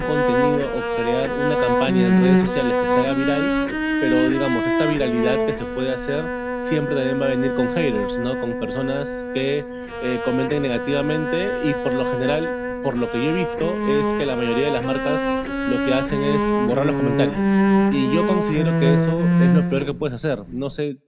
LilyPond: \new Staff \with { instrumentName = "cello" } { \time 4/4 \tempo 4 = 97 b4 ais4 b4 fis4 | b4 cis'4 dis'4 e'4 | a4 b2.~ | b1 |
ais4 b2.~ | b4 ais4 gis4 ais4 | c'4 cis'4 gis4 cis4 | g4 gis4 e4 f4 | }